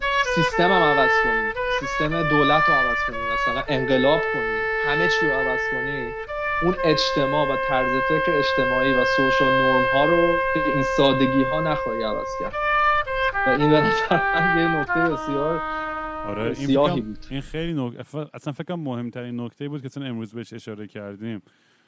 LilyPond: \new Staff \with { instrumentName = "oboe" } { \time 4/4 \tempo 4 = 115 cis''8 b'8 a'2 b'8 cis''8 | d''2 cis''4 a'4~ | a'1 | d''4 c''2.~ |
c''1~ | c''1 | d''4 c''8 g'8 a'4 g'4~ | g'8 f'8 dis'2. | }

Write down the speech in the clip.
سیستم هم عوض کنی. سیستم دولت رو عوض کنی مثلا انقلاب کنی همه چی رو عوض کنی اون اجتماع و طرز فکر اجتماعی و سوشال نرم ها رو به این سادگی ها نخواهی عوض کرد. و این به نظر من یه نکته بسیار آره این, بود. این خیلی نکته اصلا فکر مهمترین نکته بود که امروز بهش اشاره کردیم.